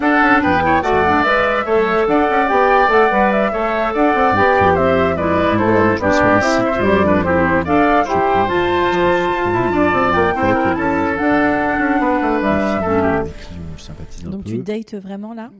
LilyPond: <<
  \new Staff \with { instrumentName = "flute" } { \time 4/4 \tempo 4 = 145 fis''4 g''4 fis''4 e''4~ | e''4 fis''4 g''4 fis''4 | e''4. fis''4 g''4 e''8~ | e''8 d''4 c''4 d''4 e''8~ |
e''8 d''4 c''4 f''4 g''8~ | g''8 a''2.~ a''8~ | a''8 g''4. a''4 fis''4~ | fis''2 e''2 | }
  \new Staff \with { instrumentName = "oboe" } { \time 4/4 a'4 b'8 cis''8 d''2 | cis''4 d''2.~ | d''8 cis''4 d''2 c''8~ | c''8 b'4 a'4 g'4. |
c''4 b'8 g'4 d''4 c''8~ | c''2.~ c''8 d''8~ | d''4 c''8 ais'8 a'2~ | a'4 b'2 a'8 g'8 | }
  \new Staff \with { instrumentName = "clarinet" } { \time 4/4 d'4. e'8 fis'8 d'8 b'4 | a'2 g'4 a'8 b'8~ | b'8 a'2 g'4.~ | g'8 e'2 d'4 e'8~ |
e'16 f'16 g'8 d'8 e'4 a'4 g'8~ | g'8 f'2.~ f'8~ | f'4 e'2 d'4~ | d'2. cis'4 | }
  \new Staff \with { instrumentName = "bassoon" } { \time 4/4 d'8 cis'8 b4 a4 gis4 | a4 d'8 cis'8 b4 a8 g8~ | g8 a4 d'8 c'8 b4 c'8~ | c'8 gis4 a4 b4 c'8~ |
c'8 g4 c'4 d'4 e'8~ | e'8 f'4 f4 f'8 e'8 d'8 | c'8 ais8 c'4 cis'4 d'4~ | d'8 cis'8 b8 a8 g4 a4 | }
>>